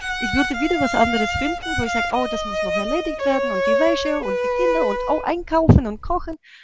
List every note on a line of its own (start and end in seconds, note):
0.00 0.53 F#5
0.53 1.59 F5
1.62 1.85 F#5
1.85 2.12 F5
2.14 3.19 D#5
3.19 4.22 C#5
4.22 5.28 B4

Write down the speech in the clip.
ich würde wieder was anderes finden, wo ich sage, oh, das muss noch erledigt werden und die Wäsche und die Kinder und oh, einkaufen und kochen.